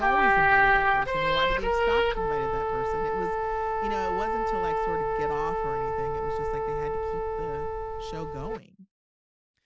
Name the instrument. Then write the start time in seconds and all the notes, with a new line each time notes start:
oboe
0.00 G4
1.06 C5
1.62 A#4
2.15 A4